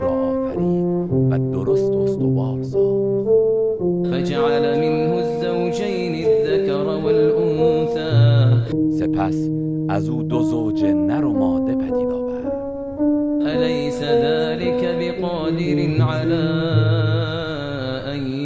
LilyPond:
\new Staff \with { instrumentName = "tuba" } { \time 4/4 \tempo 4 = 111 c'4 f4 c4 g4 | c4 g4 a4 f4 | ais2.~ ais8 a8 | g4 a4 ais4 ais,4 |
dis2. dis'4 | d'4 c'4 b4 cis'4 | d'4 b4 ais4 b4 | fis8 e8 d8 b,8 e4 a,4 | }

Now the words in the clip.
را آفرید و درست و استوار ساخت فجعل منه الزوجين الذكر والأنثى. سپس از او دو زوج نر و ماده پدید آورد. أليس ذلك بقادر على أن